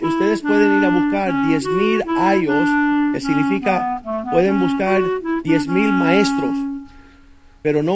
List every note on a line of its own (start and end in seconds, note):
0.00 0.40 E4
0.41 1.21 D4
1.24 1.61 C#4
1.61 2.01 F#4
2.04 2.44 E4
2.44 3.20 D4
3.20 3.59 C#4
3.59 4.00 B3
4.03 4.23 A3
4.23 4.43 B3
4.43 4.82 C#4
4.82 5.21 F#4
5.21 5.41 E4
5.44 5.64 D4
5.64 6.85 C#4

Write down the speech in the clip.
Ustedes pueden ir a buscar diez mil ayos, que significa, pueden buscar diez mil maestros, pero no